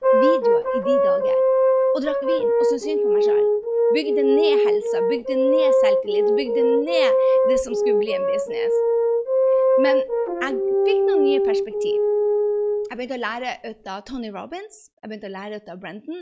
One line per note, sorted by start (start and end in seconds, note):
0.02 0.42 C5
0.42 0.62 A#4
0.64 0.82 C5
0.82 1.20 C#5
1.20 2.01 C5
2.03 2.23 C#5
2.23 2.39 C5
2.39 2.79 A#4
2.81 3.62 G#4
3.62 4.02 A#4
4.02 4.81 G#4
4.81 5.21 A#4
5.25 6.04 C5
6.04 6.44 G#4
6.45 6.85 A#4
6.85 7.65 C5
7.67 8.06 G#4
8.06 8.46 C#5
8.46 9.25 A#4
9.25 10.06 C5
10.08 10.27 A#4
10.27 10.47 F4
10.48 11.69 G4
11.69 12.90 G#4